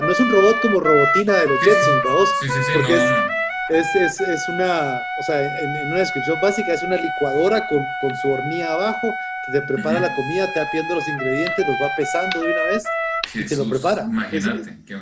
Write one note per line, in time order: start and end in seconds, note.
0.00 0.82 D5
0.83 1.25 E5
1.27 1.46 D5
1.46 1.66 C#5
1.66 2.03 D5
2.03 2.44 C#5
2.48 2.89 B4
2.90 3.29 D5
3.29 3.49 E5
3.49 3.70 F#5
3.72 4.13 G5
4.17 9.94 F#5
9.94 11.18 G#5
11.18 11.59 E5
11.59 12.00 G5
12.01 12.40 F#5
12.40 12.82 D#5
12.84 13.26 E5